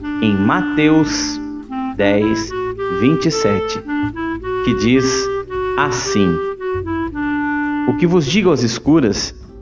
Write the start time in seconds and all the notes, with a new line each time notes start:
0.00 D4
1.68 C4
1.96 D4
2.18 E4
2.47 F#4
2.75 G4
3.28 A4
3.84 D4
4.12 E4
4.40 F#4
4.90 G4
5.46 F#4
6.03 G4
6.56 F#4
6.83 E4
7.11 D4